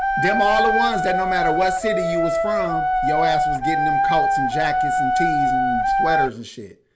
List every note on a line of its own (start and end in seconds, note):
0.00 0.89 G5
0.89 1.79 F#5
1.80 2.67 E5
2.67 3.57 F#5
3.60 4.49 G5
4.50 5.82 F#5
5.82 6.26 G5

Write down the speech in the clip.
Them all the ones that no matter what city you was from, your ass was getting them coats and jackets and tees and sweaters and shit.